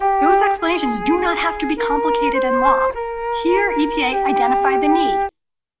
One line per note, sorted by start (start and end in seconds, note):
0.00 0.56 G4
0.58 1.75 G#4
1.76 2.33 A#4
2.33 2.92 C5
2.94 4.11 A#4
4.11 5.28 G4